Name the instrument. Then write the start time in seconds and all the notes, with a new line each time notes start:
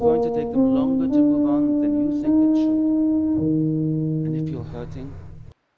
tuba
0.00 A#3
0.54 C4
1.09 D4
2.24 D#4
3.37 D#3